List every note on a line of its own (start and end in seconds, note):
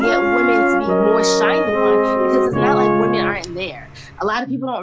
0.00 0.85 C#4
0.00 1.72 C#4
0.00 0.84 F4
0.00 0.83 F5
0.84 1.65 F#3
0.84 1.68 A#4
0.84 2.52 D#5
1.65 2.48 G#3
1.65 2.12 G#4
1.72 2.52 C4
2.15 2.54 F#4
2.51 3.35 C#3
2.51 3.35 G#3
2.51 3.37 F4
2.51 3.35 C#5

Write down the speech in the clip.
get women to be more shined upon because it's not like women aren't there. A lot of people mm-hmm.